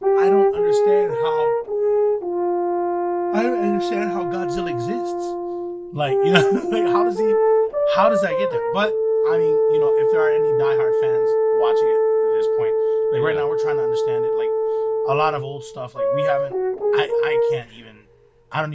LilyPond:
\new Staff \with { instrumentName = "horn" } { \time 4/4 \tempo 4 = 109 g'4 gis'4 ais'4 gis'4 | f'1~ | f'2. g'4 | f'4 a'4 d''4 c''8 ais'8 |
a'1~ | a'1~ | a'1~ | a'4 cis''4 fis'8 gis'8 ais'4 | }